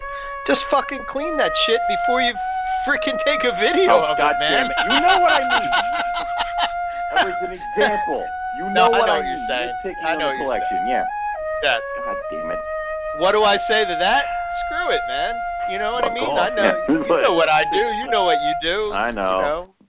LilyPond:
\new Staff \with { instrumentName = "flute" } { \time 4/4 \tempo 4 = 103 cis''2 dis''4 f''4 | fis''4 dis''4 f''2~ | f''1~ | f''4 gis''4 fis''2~ |
fis''4 gis''4 fis''4 gis''8 dis''8 | cis''4 dis''2 f''4~ | f''1 | dis''4 cis''4 gis''4 f''4 | }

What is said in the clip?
Just fucking clean that shit before you freaking take a video Oh, of God it, man. damn it. You know what I mean. That was an example. You No, know I what know I what you're mean. saying. Nitpicking I on know the you're collection. Yeah. yes. God damn it. What do I say to that? Screw it, man. You know what I mean? off. I know. Yeah. You know what I do. You know what you do. I know. You know,